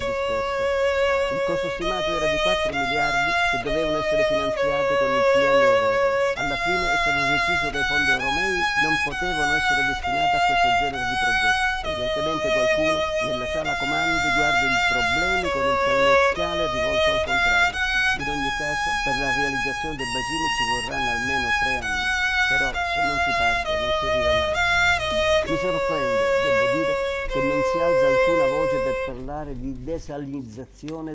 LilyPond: \new Staff \with { instrumentName = "violin" } { \time 4/4 \tempo 4 = 66 cis''2 dis''4 f''4 | dis''4 cis''2 f''4~ | f''8 fis''8 gis''4 fis''4 f''4 | fis''4 dis''2 f''4~ |
f''4 cis''4 dis''4 f''8 fis''8 | gis''2 ais''4 gis''4 | fis''4 f''4 dis''4 f''8 dis''8 | cis''2 c''2 | }